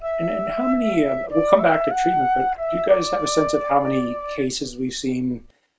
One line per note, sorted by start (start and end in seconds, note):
0.00 1.29 E5
1.30 1.58 D5
1.58 1.90 E5
1.90 2.55 F#5
2.57 2.88 E5
2.88 4.50 D5